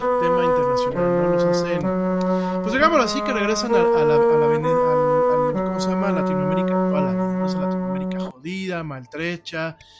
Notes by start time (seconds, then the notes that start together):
0.00 B3
0.94 F3
1.82 F#3
2.79 G#3
3.68 A#3
4.62 B3
5.53 F#3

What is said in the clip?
tema internacional, ¿no? Los hacen pues digámoslo así, que regresan a, la, al, ¿cómo se llama? Latinoamérica de toda la vida, ¿no? Esa Latinoamérica jodida, maltrecha,